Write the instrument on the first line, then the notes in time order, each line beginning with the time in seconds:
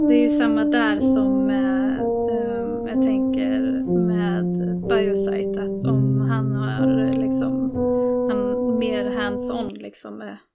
tuba
0.00 D4
0.99 C4
1.97 A#3
2.93 C4
3.86 F3
4.85 G3
5.82 C3
6.77 C4
7.74 B3